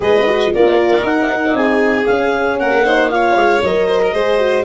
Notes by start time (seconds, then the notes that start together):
0.00 G#3 G#4 B4 D#5
0.27 F#4
0.53 A#3 F4 A#4 D5
1.01 D#4 F#5
1.53 C4 G#4 G#5
2.06 C#4 F5
2.59 A#3 A#4 F#5
2.84 D#4 C5
3.09 F4 C#5 F5
3.36 G#3
3.62 F#3 A#4 D#5
3.87 C5
4.02 A#4
4.13 G#3 G#4 C5
4.38 F#4